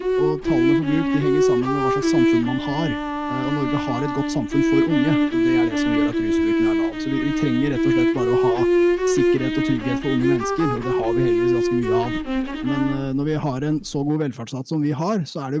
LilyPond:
\new Staff \with { instrumentName = "viola" } { \time 4/4 \tempo 4 = 147 fis'4 e'4 cis'4 fis'4 | g'4 e'4 d'2~ | d'2. e'4 | d'4 e'4 d'4 e'4~ |
e'4 dis'2 e'4 | fis'4 f'4 fis'8 f'8 dis'4 | cis'8 dis'8 f'8 g'8 gis'8 fis'8 f'4~ | f'4 fis'8 dis'8 c'8 cis'16 dis'16 d'4 | }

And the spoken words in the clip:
Og tallene for bruk de henger sammen med hva slags samfunn man har. Eh, og Norge har et godt samfunn for unge, og det er det som gjør at rusbruken er lav. Så vi, vi trenger rett og slett bare å ha sikkerhet og trygghet for unge mennesker, og det har vi heldigvis ganske mye av. Men uh, når vi har en så god velferdsstat som vi har, så er det